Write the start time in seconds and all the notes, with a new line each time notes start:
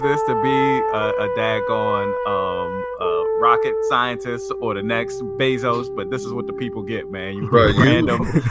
0.00 A4
1.00 B4
3.00 A4
3.99 G4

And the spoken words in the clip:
this to be a, a daggone um, uh, rocket scientist or the next Bezos, but this is what the people get, man. You Bro, get you- random